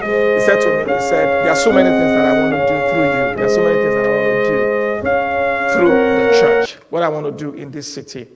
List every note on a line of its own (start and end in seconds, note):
0.00 0.85 G#3
0.00 5.83 G#4
0.00 0.85 C5
0.00 0.84 D#5
0.85 1.69 C#4
0.85 1.68 C#5
0.85 1.69 F5
1.68 2.51 C4
1.68 2.51 D#5
1.68 2.51 F#5
2.51 3.34 C#4
2.51 3.34 C#5
2.51 3.35 F5
3.35 5.02 G#3
3.35 5.01 C5
3.35 5.03 D#5
5.01 5.85 C#4
5.01 6.65 C#5
5.01 5.84 F5
5.84 6.27 C4
5.84 6.65 A#4
5.84 6.65 F#5
6.27 6.65 A#3